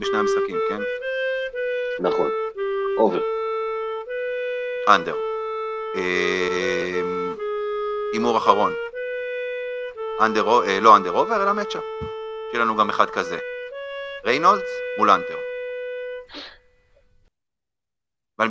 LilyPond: \new Staff \with { instrumentName = "clarinet" } { \time 4/4 \tempo 4 = 118 g'4 a'8 b'8 c''4 b'4 | a'4 g'4 a'2 | b'2 a'2 | gis'8 a'8 b'8 a'4 gis'4.~ |
gis'8 ais'4 b'2 a'8~ | a'1~ | a'2 b'4 cis''4 | b'1 | }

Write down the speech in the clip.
בשני המשחקים, כן? נכון. over. under. אה, הימור אחרון. under, אה, לא under over, אלא matchup. שיהיה לנו גם אחד כזה. ריינולדס מול האנטר. ואני